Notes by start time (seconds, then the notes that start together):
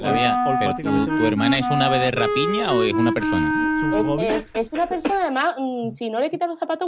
0.00 B3
0.82 C#4
1.06 D#4
1.33 C#4
1.57 B3
2.13 G#4
2.66 F#4
2.89 E4
3.16 D#4